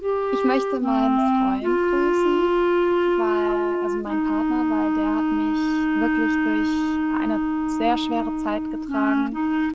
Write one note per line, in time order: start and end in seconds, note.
0.00 0.80 G4
0.80 1.61 C4
1.61 4.04 F4
4.05 8.87 D#4
8.87 9.28 C#4
9.31 9.71 D#4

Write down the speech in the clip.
Ich möchte meinen Freund grüßen, weil, also meinen Partner, weil der hat mich wirklich durch eine sehr schwere Zeit getragen.